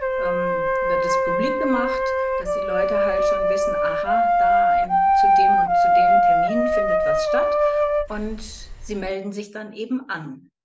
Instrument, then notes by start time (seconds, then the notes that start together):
flute
0.00 C5
2.44 D5
4.04 F5
4.86 G5
5.66 F5
6.48 D#5
7.26 D5